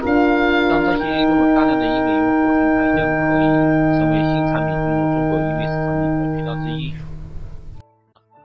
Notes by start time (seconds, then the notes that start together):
0.00 D4 F4 A#4 F5
0.98 D#4 G5
2.94 D#3